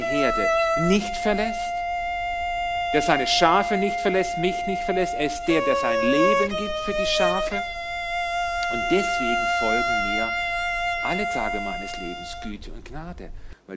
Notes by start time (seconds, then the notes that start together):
0.00 E5
0.99 F5
5.48 C#5
6.50 D#5
7.50 F5